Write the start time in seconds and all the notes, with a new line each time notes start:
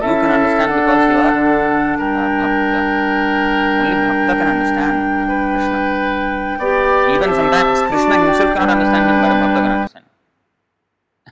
0.00 C#4 E4 A4 E5
0.65 D4 F#5
1.32 D3
1.98 G3 A#4 G5
5.28 B4
6.58 B3 G4 D5
7.22 C4 E5 A5
7.90 D4 F#4 D5
8.26 G5
8.53 D4 B4
8.59 G3